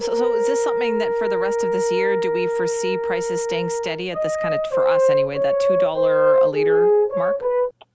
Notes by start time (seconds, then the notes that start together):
0.00 A#4
4.12 D#5
4.71 C5
5.32 C#5
5.94 C5
6.52 G#4
7.09 C#5
7.41 B4